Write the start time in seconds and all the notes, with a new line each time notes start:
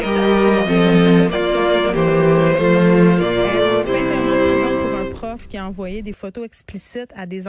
0.00 G3 G4 A#4 D#5
0.65 F3 C4 A4
1.28 A#3 F4 D5
1.92 E3 G4 C5
2.57 F3 A3 F4
3.18 A#2 A#3 D5
3.53 A3
3.83 C3 G3 E4 C5